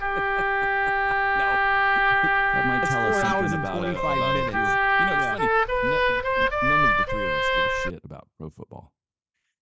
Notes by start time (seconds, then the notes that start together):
0.00 G4
3.94 C5
4.52 G4
5.37 A4
5.68 B4
6.23 C5
6.50 D5
7.07 C5